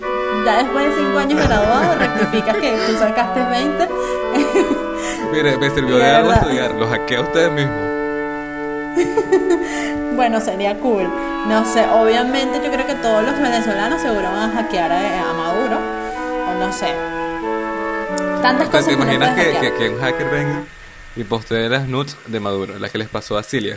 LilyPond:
<<
  \new Staff \with { instrumentName = "flute" } { \time 4/4 \tempo 4 = 93 d''4 e''4 fis''2 | e''4 fis''8 e''8 d''2 | cis''2 fis''2~ | fis''1~ |
fis''4 gis''4 fis''2 | gis''1 | fis''2 gis''4 cis''4 | d''4 cis''4 b'2 | }
  \new Staff \with { instrumentName = "oboe" } { \time 4/4 b'4 cis''4 d''2~ | d''8 cis''4. b'2 | a'1~ | a'1~ |
a'4 cis''2 b'4~ | b'2. cis''4~ | cis''4 b'2 a'4~ | a'8 gis'8 a'2 gis'4 | }
  \new Staff \with { instrumentName = "clarinet" } { \time 4/4 fis'4 g'4 a'2~ | a'4. g'8 fis'4 e'4~ | e'2 d'2~ | d'1~ |
d'4 e'2 dis'4 | e'1~ | e'4 dis'4 e'2 | d'4 e'4 fis'4 e'8 d'8 | }
  \new Staff \with { instrumentName = "bassoon" } { \time 4/4 b4 a8 g8 fis8 e8 d4 | a4 fis4 b8 a8 gis4 | a4 a,4 d2~ | d2. d'4~ |
d'4 cis'4 a4 b4 | e2 e'8 dis'8 cis'8 b8 | a4 b4 e4 a8 gis8 | fis4 e4 d4 e4 | }
>>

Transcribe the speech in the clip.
Ya después de 5 años graduado, rectificas que tú sacaste 20. Mire, me sirvió de, de algo estudiar. Lo hackeé a ustedes mismos. bueno, sería cool. No sé, obviamente yo creo que todos los venezolanos seguro van a hackear a, a Maduro. O no sé. Tantas cosas ¿Te que uno imaginas que un hacker venga y postee las nudes de Maduro, las que les pasó a Cilia?